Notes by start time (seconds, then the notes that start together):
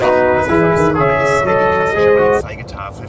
0.00 B3 D#4 F#4 B4
0.48 E3 E4 G#4
0.76 D#3
0.94 C#3 G#4 C#5 E5
1.43 F#3 A4 D#5
1.92 G#3 G#4 C5
2.17 F#4